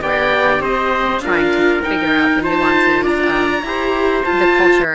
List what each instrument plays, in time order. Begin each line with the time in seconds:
0.00 cello B3, viola G4, trumpet D5, oboe G5
0.59 cello C4, trumpet C5, oboe D#5
1.20 cello D4, viola F4, trumpet A#4, oboe F5
1.82 viola D#4, cello D#4, oboe G5
2.40 viola F4, trumpet C5, oboe A5
3.01 cello D4, trumpet D5, oboe A#5
3.62 cello E4, viola G4, trumpet C5
4.24 cello F4, viola F4, oboe A5